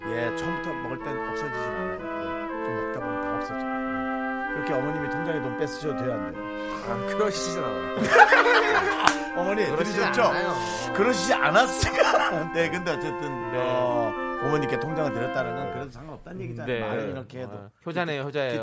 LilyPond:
<<
  \new Staff \with { instrumentName = "flute" } { \time 4/4 \tempo 4 = 121 b'2 cis''4 dis''4 | e''4 c''4 d''4 e''4~ | e''8. g''2. dis''16~ | dis''8. c''4 d''4 dis''4~ dis''16~ |
dis''8. f''4 g''2 gis''16~ | gis''8. a''4 g''2~ g''16~ | g''2 a''2~ | a''4 g''4. f''4. | }
  \new Staff \with { instrumentName = "oboe" } { \time 4/4 gis'2 a'2 | b'4 a'4 g'2~ | g'1~ | g'8. c''4 b'4 c''4~ c''16~ |
c''8. ais'2 c''4~ c''16~ | c''1~ | c''1 | d''2 c''2 | }
  \new Staff \with { instrumentName = "clarinet" } { \time 4/4 e'2. fis'4 | e'2 d'4 c'4~ | c'4 d'2~ d'8. c'16~ | c'16 d'8 dis'4 g'2~ g'16~ |
g'8. f'4 dis'2 f'16~ | f'4.~ f'16 e'2~ e'16~ | e'2 f'2~ | f'2 e'4 a'4 | }
  \new Staff \with { instrumentName = "bassoon" } { \time 4/4 e2 a4 gis8 fis8 | gis4 a4 b4 c'4~ | c'4 b2~ b8. c'16~ | c'8. gis4 g4 c'4~ c'16~ |
c'8. d'4 dis'8 d'8 c'8 ais8 gis16~ | gis16 g8 f4 c'2~ c'16~ | c'2 f'4 e'4 | d'8 c'8 ais4 c'4 f4 | }
>>